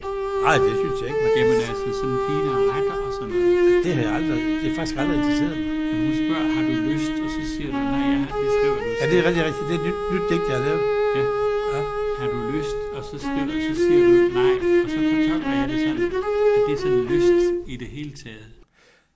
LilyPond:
\new Staff \with { instrumentName = "viola" } { \time 4/4 \tempo 4 = 109 g'2 a'4 g'4~ | g'2 f'4 dis'4~ | dis'4 d'4 dis'2~ | dis'2 cis'4 gis'4 |
ais'4 gis'2.~ | gis'1 | cis'8 dis'8 f'4 fis'8 f'8 dis'4 | cis'8 dis'8 f'16 fis'16 gis'4 fis'8 f'4 | }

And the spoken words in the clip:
Nej, det synes jeg ikke, man kan. Jamen altså sådan fine retter og sådan noget. Ja, Det har jeg aldrig, det er faktisk aldrig interesseret mig. Jamen, hun spørger, har du lyst? Og så siger du, nej, ja, det skriver du. Ja, det er rigtig rigtigt. Det er et nyt, nyt digt, jeg har lavet. Ja, Ja. har du lyst? Og så, skriver, så siger du nej. Og så fortolker jeg det sådan, at det er sådan lyst i det hele taget.